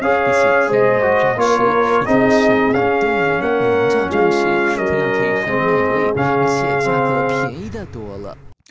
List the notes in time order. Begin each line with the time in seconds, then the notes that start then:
0.00 C#4 G#4 C#5 F5
0.68 G#3 C5 D#5
1.01 F#4
1.36 A#3 F4 A#4 C#5
2.05 C4 D#4 G#4 D#5
2.73 C#4 F5
3.41 A#3 A#4 F#5
4.09 G#3 F4 F5
4.76 F#3 A#4 D#5
5.46 G#3 C4 G#4
6.15 C#3 C#4 F5
6.83 C4